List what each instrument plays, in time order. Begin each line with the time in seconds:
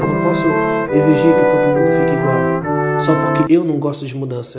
0.00 tuba E3, trombone G3, horn E4, trumpet C5
0.45 tuba F#3, trombone A3
0.87 tuba G3, trombone B3, horn D4, trumpet B4
1.34 tuba F#3
1.74 tuba E3, horn E4, trumpet G4
2.22 trombone C4
2.62 tuba D3, trombone D4, horn F#4, trumpet A4
3.05 trombone C4, horn E4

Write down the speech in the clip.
Eu não posso exigir que todo mundo fique igual. Só porque eu não gosto de mudança.